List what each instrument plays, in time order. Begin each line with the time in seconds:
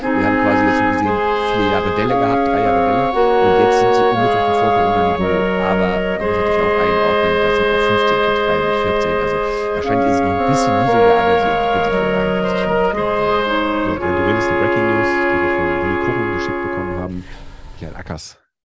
0.00 bassoon C4, clarinet D#4, oboe G#4, flute G#5
1.03 bassoon G#3, clarinet G#4, oboe C5
2.08 bassoon C#4, oboe C#5, flute F5
2.62 bassoon C4
3.11 bassoon A#3, clarinet F#4, flute F#5
4.14 bassoon G#3, clarinet G#4, flute F5
5.17 bassoon F#3, clarinet A#4, flute D#5
6.19 bassoon G#3, clarinet G#4, oboe C5
9.83 bassoon C#4, oboe C#5, flute F5
10.37 bassoon C4
10.86 bassoon A#3, clarinet A#4
11.38 bassoon G#3
11.89 bassoon F#3, flute D#5
12.43 oboe C5
12.67 oboe A#4
12.92 bassoon G#3, clarinet G#4, oboe C5
13.45 clarinet D#4, flute C#5
13.98 bassoon C#3, clarinet F4, oboe G#4